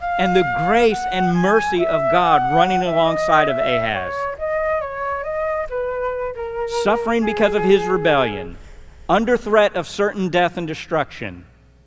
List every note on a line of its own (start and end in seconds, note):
0.00 0.87 F5
0.89 1.33 F#5
1.34 1.77 G#5
1.78 2.19 E5
2.19 2.84 F#5
2.85 3.05 E5
3.05 3.48 D#5
3.48 3.92 E5
3.93 4.36 C#5
4.38 4.81 D#5
4.81 5.23 C#5
5.23 5.67 D#5
5.69 6.34 B4
6.35 7.20 A#4
7.20 8.51 G#4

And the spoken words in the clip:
and the grace and mercy of God running alongside of Ahaz. Suffering because of his rebellion, under threat of certain death and destruction